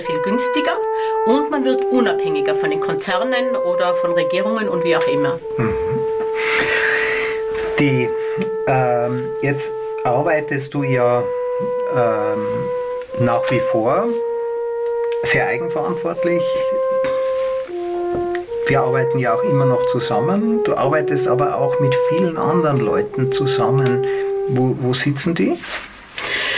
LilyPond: \new Staff \with { instrumentName = "horn" } { \time 4/4 \tempo 4 = 78 b'4 a'4 g'2 | c''2 b'4 a'4~ | a'1~ | a'2 b'2~ |
b'4 c''4 ais'2~ | ais'4 c''2 f'4 | ais'4 b'4 ais'8 gis'8 fis'4 | b'4 ais'8 gis'8 g'2 | }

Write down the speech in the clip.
viel günstiger und man wird unabhängiger von den Konzernen oder von Regierungen und wie auch immer. Mhm. Die, ähm, jetzt arbeitest du ja ähm, nach wie vor sehr eigenverantwortlich. Wir arbeiten ja auch immer noch zusammen. Du arbeitest aber auch mit vielen anderen Leuten zusammen. Wo, wo sitzen die?